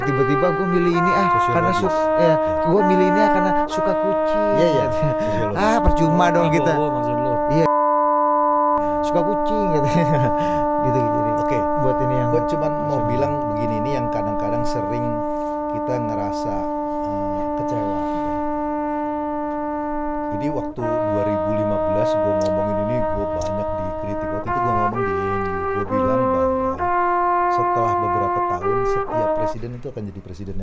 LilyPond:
\new Staff \with { instrumentName = "trombone" } { \time 4/4 \tempo 4 = 65 g'4 f'4 dis'4 d'4 | dis'2 d'2~ | d'1~ | d'1~ |
d'1~ | d'2~ d'8 dis'4.~ | dis'2~ dis'8 f'8 g'4 | c'4 f'2 g'8 dis'8 | }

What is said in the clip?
tiba-tiba gue milih ini ah karena Sosiologis. suka ya, Ya. gue milih ini ah karena suka kucing Iya, iya. katanya. Sosiologis. ah percuma Oh, dong kita maksud lo. Suka kucing katanya gitu jadi Oke. buat ini yang Gue cuman mau bilang begini ini yang kadang-kadang sering kita ngerasa eh, kecewa. ya. Ini waktu 2015 gue ngomongin ini gue banyak dikritik. Waktu itu gue ngomong di ANU, gue bilang bahwa setelah beberapa tahun setiap presiden itu akan jadi presiden